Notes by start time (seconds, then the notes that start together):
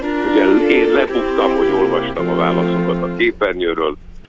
0.00 D4 F4 A#4
0.53 A#3 A4
1.08 C4 E4 G4
1.61 C3 A#3
2.16 F3 A3 C4 F4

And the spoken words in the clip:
ugye én lebuktam, hogy olvastam a válaszokat a képernyőről,